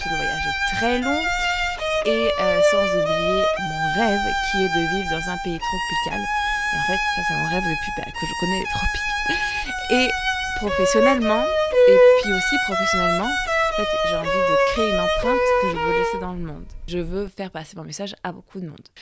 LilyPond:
\new Staff \with { instrumentName = "violin" } { \time 4/4 \tempo 4 = 118 g''2 f''4. dis''8 | d''2 dis''4 g''4~ | g''2. ais''4 | gis''1 |
ais''4 gis''2 fis''4~ | fis''4 cis''4 dis''4 b'4 | fis''4 e''4 fis''8 e''8 dis''4 | cis''4 dis''4 b'4 ais'4 | }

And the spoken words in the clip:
Le voyage est très long. Et euh, sans oublier mon rêve qui est de vivre dans un pays tropical. Et en fait, ça, c'est mon rêve depuis que je connais les tropiques. Et professionnellement, et puis aussi professionnellement, en fait, j'ai envie de créer une empreinte que je veux laisser dans le monde. Je veux faire passer mon message à beaucoup de monde.